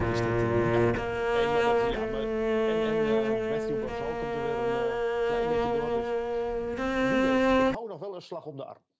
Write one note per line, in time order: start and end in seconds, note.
0.00 0.94 A#2
0.96 1.93 A#3
1.94 3.87 A3
3.87 6.77 A#3
6.77 7.74 C4